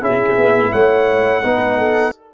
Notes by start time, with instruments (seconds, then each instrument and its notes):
0.00 tuba C#4, trombone E4, horn G#4, trumpet E5
0.37 tuba B3
0.71 tuba A3, horn C#5, trumpet F#5
1.42 tuba B3, trombone D#4, horn B4
1.77 horn A4